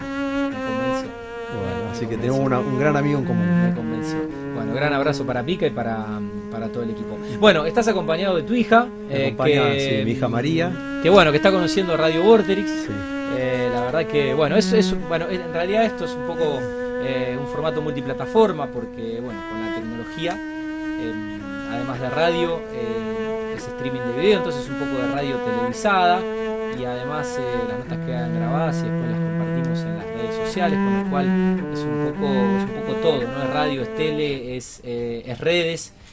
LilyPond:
\new Staff \with { instrumentName = "cello" } { \time 4/4 \tempo 4 = 56 cis'8 c'8 ais4 gis4 f8 dis8 | cis4 gis2.~ | gis2 cis'8 dis'8 e'8 dis'8 | cis'8 b8 a8 fis8 b2~ |
b2 e'8 dis'4. | cis'8 b8 a4 b4 cis'8 b8 | a4 b4 e2 | a8 g8 fis8 d8 g8 a8 c'8 a8 | }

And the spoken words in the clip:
me convenció. Bueno, Me- así que tenemos una- un gran amigo en común. Me convenció. Bueno, gran abrazo para Pica y para, para todo el equipo. Bueno, estás acompañado de tu hija. Eh, acompaña, que, sí, mi hija María. Que bueno, que está conociendo Radio Vorterix. Sí. Eh, la verdad que, bueno, es, es- bueno, en realidad esto es un poco eh, un formato multiplataforma porque, bueno, con la tecnología, eh, además de radio, eh, es streaming de video, entonces un poco de radio televisada y además eh, las notas quedan grabadas y después las compartimos en las redes sociales, con lo cual es un poco, es un poco todo, ¿no? Es radio, es tele, es, eh, es redes,